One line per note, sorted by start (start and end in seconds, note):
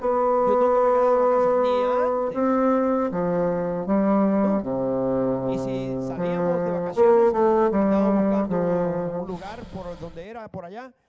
0.00 2.31 B3
2.34 3.10 C4
3.11 3.86 F3
3.86 4.62 G3
4.62 6.16 C3
6.16 6.93 F3
6.95 7.32 A#3
7.32 7.70 A3
7.70 8.47 G3
8.48 9.25 F3